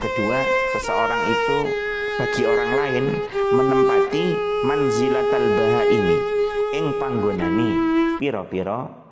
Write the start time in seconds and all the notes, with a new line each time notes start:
0.01 C5
0.83 A#4
1.64 G#4
3.32 G4
4.09 G#4
7.40 E4